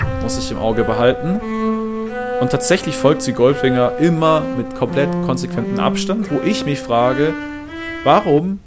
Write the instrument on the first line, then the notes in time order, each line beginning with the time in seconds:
double bass
0.02 C4
0.71 B3
1.40 A3
2.08 B3
2.78 C4
3.50 B3
4.20 C4
4.88 F3
5.56 G3
6.28 C4
6.98 D4
7.67 E4